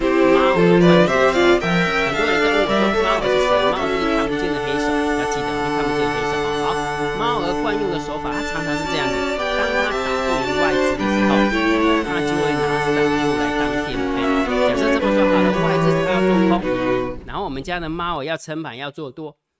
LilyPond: <<
  \new Staff \with { instrumentName = "violin" } { \time 4/4 \tempo 4 = 112 c''4. d''8 e''8 f''8 g''4 | f''4 e''4 d''4 e''4 | fis''1~ | fis''2.~ fis''8 a''8~ |
a''4. g''4 a''4.~ | a''8 g''4. fis''2~ | fis''2~ fis''8 e''8 d''8 cis''8 | b'4 cis''2 b'4 | }
  \new Staff \with { instrumentName = "violin" } { \time 4/4 g'4 a'8 b'8 c''8 d''8 e''4~ | e''8 d''4 cis''8 b'4 a'4~ | a'1~ | a'1~ |
a'8 d''2 e''4 d''8 | c''8 b'4 cis''4 a'4.~ | a'2 fis'2 | b'2 ais'4 fis'4 | }
  \new Staff \with { instrumentName = "viola" } { \time 4/4 e'4 f'4 g'8 f'8 ais'4 | a'4 ais'8 a'16 g'16 fis'8 g'8 fis'8 e'8 | d'1~ | d'1~ |
d'8 fis'4 g'2 fis'8~ | fis'8 d'4 e'4 d'4.~ | d'2 cis'4 b8 cis'8 | d'4 g'4 fis'8 e'8 dis'4 | }
  \new Staff \with { instrumentName = "cello" } { \time 4/4 c'4 f4 c'4 f8 cis'8 | d'4 g8 a8 b4 cis'4 | d'2 d2~ | d2.~ d8 d'8~ |
d'8 cis'4 b4 c'4 d'8~ | d'8 g4 a4 d4.~ | d4 d'4 ais4 b8 a8 | g8 fis8 e4 fis4 b,4 | }
>>